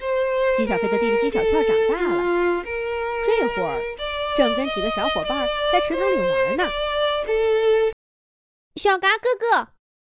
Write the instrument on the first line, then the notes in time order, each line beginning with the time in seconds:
violin
0.00 C5
0.65 A#4
1.32 A4
1.98 F4
2.64 A#4
3.98 D5
4.64 D#5
5.24 D5
5.92 C5
6.58 D5
7.26 A4